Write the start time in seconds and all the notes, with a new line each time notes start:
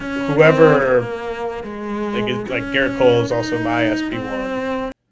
0.00 C#4
0.39 C4
0.83 A#3
1.63 G#3
2.48 C#4
3.30 D#4
4.11 C4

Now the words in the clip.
whoever like is like Gerrit Cole is also my SP one,